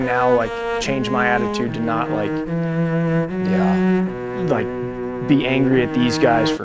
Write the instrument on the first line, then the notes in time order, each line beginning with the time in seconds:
cello
0.01 B3
0.42 A#3
0.85 G#3
1.67 D#3
2.47 E3
3.28 F#3
4.06 B2
5.75 D#3